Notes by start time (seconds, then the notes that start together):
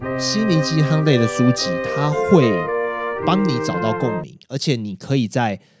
0.00 C3 G4 C5 D#5
0.53 C4
1.04 B3 D5
1.57 C4 C5 D#5
1.84 A#3
2.11 A3 F4 F5
2.41 D#5
2.64 A#3 A#4 D5
3.15 D#3 G4
3.22 C5
3.71 F3 F4 A4
4.02 D#4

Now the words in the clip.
心灵鸡汤类的书籍，它会帮你找到共鸣，而且你可以在